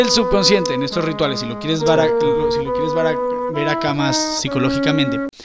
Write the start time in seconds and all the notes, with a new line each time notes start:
0.00 B3
0.90 G#3
1.78 A#3
2.64 B3
3.52 E4
3.96 D#4
4.45 C#4